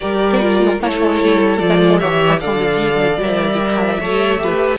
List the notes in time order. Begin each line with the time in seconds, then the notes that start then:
0.00 G3 G4 A#4 D5
0.39 F4
0.78 A3 E4 A4 C#5
1.23 G3
1.59 F3 F4 D5
1.98 E3 G4 C#5 E5
2.40 D3 A4 D5 F5
3.17 G3 A#4 E5
4.00 A3 A4 C#5
4.38 G4 B4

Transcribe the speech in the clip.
celles qui n'ont pas changé totalement leur façon de vivre et de, de travailler, de,